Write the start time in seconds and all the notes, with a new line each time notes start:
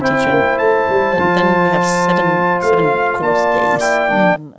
0.00 C4 E4 C5 G5
0.30 A#3
0.58 A3 A5
0.89 G3
1.18 F3 F4
2.61 A3 F5
3.20 A#3 D5 A5
3.80 E4 G5
4.09 D4